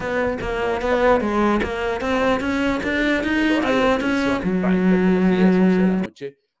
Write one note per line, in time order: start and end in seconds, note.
0.00 0.38 B3
0.41 0.81 A#3
0.81 1.20 B3
1.20 1.61 G#3
1.62 2.00 A#3
2.00 2.40 C4
2.40 2.80 C#4
2.83 3.23 D4
3.23 3.62 D#4
3.62 4.00 C4
4.00 4.40 C#4
4.43 6.04 F#3